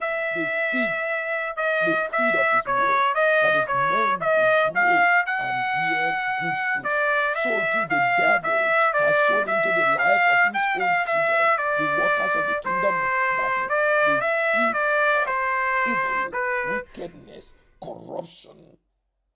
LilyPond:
\new Staff \with { instrumentName = "trumpet" } { \time 4/4 \tempo 4 = 114 e''2. dis''4 | e''4 cis''4 dis''4 cis''4 | dis''4 f''4 fis''2~ | fis''4 d''4 e''4 f''4 |
e''4 d''4 e''4 f''4 | g''8 f''8 e''4 d''2 | c''2 d''4 e''4 | d''4 c''2 b'4 | }